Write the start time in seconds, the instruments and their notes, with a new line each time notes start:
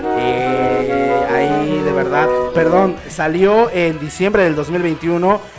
0.00 bassoon D#4, horn F#4 A#4, flute F#5
0.43 bassoon C4, horn D#4 G#4
0.85 horn C#4, bassoon C#4, flute F5
1.07 bassoon B3
1.26 bassoon A#3, horn F#4, flute F#5
1.46 bassoon G#3, horn G#4
1.63 bassoon F#3, horn F#4 A#4, flute C#5
2.09 bassoon B3, horn B4, flute D#5
2.50 bassoon B2, horn D#4 F#4, flute B4